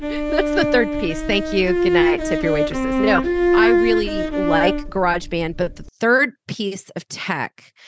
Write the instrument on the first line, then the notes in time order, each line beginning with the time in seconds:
viola
0.00 D4
1.08 D#4
1.65 F4
2.18 D#4
2.43 D4
2.71 C4
3.24 F4
4.05 D#4
4.31 D4